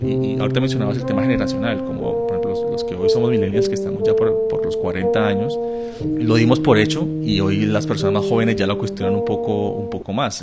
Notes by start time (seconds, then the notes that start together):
0.00 C3
1.00 C4
2.00 A#3
2.99 A3
3.52 G3
3.98 A3
5.00 A#3
6.00 D#3
7.98 G3
9.00 A#3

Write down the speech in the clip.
Y, y ahorita mencionabas el tema generacional, como por ejemplo los, los que hoy somos millennials, que estamos ya por, por los 40 años, lo dimos por hecho y hoy las personas más jóvenes ya lo cuestionan un poco, un poco más.